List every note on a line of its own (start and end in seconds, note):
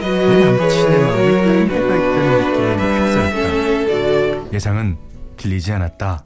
0.00 0.57 F#3
0.00 0.58 F#4
0.00 1.11 B4
0.00 0.55 D#5
0.58 1.13 E3
0.58 1.13 G#4
0.58 1.68 C#5
1.11 1.68 F#3
1.11 1.41 F#4
1.11 1.66 A#4
1.43 1.69 E4
1.68 2.24 B2
1.68 3.33 D4
1.68 2.76 F#4
1.68 2.77 B4
2.24 2.50 B3
2.50 2.78 A3
2.76 3.31 G3
2.76 3.32 B4
2.76 3.87 E5
3.31 3.86 A3
3.31 3.88 C#4
3.31 4.45 A4
3.87 4.44 D3
3.87 4.44 F#4
3.87 4.43 D5